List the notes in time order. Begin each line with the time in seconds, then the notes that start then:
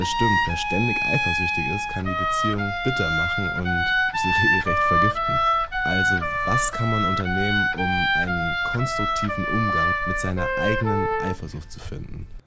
0.00 A#5
0.49 G#5
2.05 D#5
2.57 F5
3.64 F#5
4.13 A5
4.65 D5
5.14 E5
5.71 F#5
6.20 D5
6.71 E5
7.24 F#5
7.76 G5
8.27 F5
8.78 E5
9.28 D5
10.36 C5
10.84 A4